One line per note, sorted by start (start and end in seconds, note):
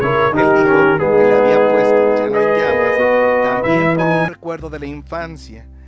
0.00 0.31 C#3
0.00 0.32 E4
0.00 0.33 A#4
0.00 0.33 C#5
0.31 0.97 D#3
0.31 0.65 D#4
0.31 0.99 G4
0.31 0.98 A#4
0.65 0.98 C#4
0.98 2.65 G#3
0.98 2.30 B3
0.98 2.31 D#4
0.98 2.30 G#4
2.31 2.98 G#4
2.31 4.28 B4
2.31 3.62 D#5
2.66 2.96 A#3
2.96 3.62 B3
2.96 3.63 F#4
3.62 4.28 E3
3.62 3.96 E4
3.62 3.95 E5
3.96 4.28 D#4
3.96 4.28 G#5